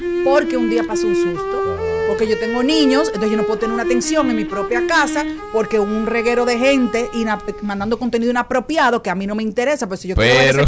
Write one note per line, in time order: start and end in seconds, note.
0.00 0.44 F4
0.44 0.88 E4
0.90 1.35 F4
1.35 1.77 G4
1.77 2.22 A4
2.25 2.69 A#4
2.69 3.13 A4
3.13 3.58 G#4
3.61 3.82 G4
3.82 4.02 F4
4.02 4.47 D#4
4.49 4.71 G4
4.71 4.92 F4
4.92 5.36 D#4
5.37 7.72 G#4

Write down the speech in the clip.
Porque un día pasó un susto, Ah. porque yo tengo niños, entonces yo no puedo tener una atención en mi propia casa, porque un reguero de gente mandando contenido inapropiado que a mí no me interesa, pues si yo quiero ver ese